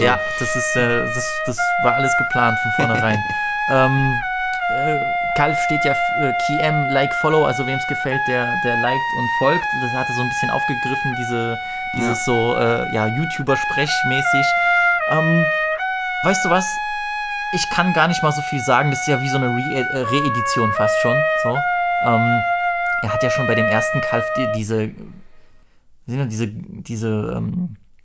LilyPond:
\new Staff \with { instrumentName = "trumpet" } { \time 4/4 \tempo 4 = 78 dis''2 f''4 fis''4 | gis''4. fis''8 f''2~ | f''4. fis''4 gis''4 ais''8~ | ais''8 gis''2 fis''4.~ |
fis''4. gis''8 fis''8 f''4 dis''8~ | dis''8 fis''4 gis''2 fis''8~ | fis''2 cis''4 dis''4 | f''2 dis''2 | }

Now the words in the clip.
ja, das ist, äh, das, das war alles geplant von vornherein. ähm, äh, Calf steht ja äh, KM, Like, Follow, also wem es gefällt, der, der liked und folgt. Das hat er so ein bisschen aufgegriffen, diese, dieses Ja. so, äh, ja, YouTuber-Sprechmäßig. Ähm, weißt du was? Ich kann gar nicht mal so viel sagen. Das ist ja wie so eine Re äh, Reedition fast schon. So. Ähm, er hat ja schon bei dem ersten Kalf die, diese, denn diese, diese ähm,